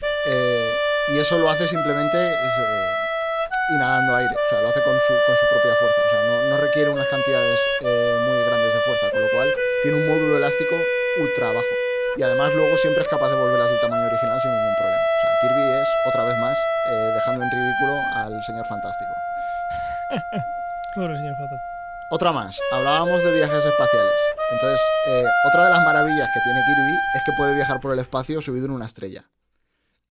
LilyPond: \new Staff \with { instrumentName = "clarinet" } { \time 4/4 \tempo 4 = 69 d''2 e''2 | fis''4 d''2. | cis''4 d''4. c''8 b'4~ | b'2 c''4 d''4 |
e''1 | g''4 f''2.~ | f''2 cis''8 c''8 d''4 | dis''4 f''4 g''2 | }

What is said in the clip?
eh, y eso lo hace simplemente eh, inhalando aire. O sea, lo hace con su, con su propia fuerza. O sea, no, no requiere unas cantidades eh, muy grandes de fuerza. Con lo cual, tiene un módulo elástico ultra bajo. Y además luego siempre es capaz de volverlas del tamaño original sin ningún problema. O sea, Kirby es, otra vez más, dejando en ridículo al señor fantástico. Pobre señor Fantástico. Otra más, hablábamos de viajes espaciales. Entonces, eh, otra de las maravillas que tiene Kirby es que puede viajar por el espacio subido en una estrella.